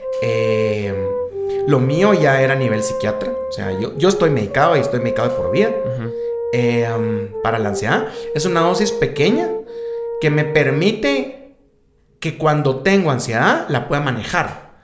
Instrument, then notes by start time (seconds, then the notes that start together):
horn
0.00 C5
0.79 B4
1.30 G4
1.83 C5
3.62 A#4
3.91 G#4
4.47 C#5
4.96 C5
6.01 A#4
7.31 A4
7.58 G4
7.85 A4
8.13 A#4
9.12 A4
9.65 A#4
11.00 G#4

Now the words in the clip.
Eh, lo mío ya era a nivel psiquiatra, o sea, yo, yo estoy medicado y estoy medicado de por vida Ujú. eh, um, para la ansiedad. Es una dosis pequeña que me permite que cuando tengo ansiedad la pueda manejar.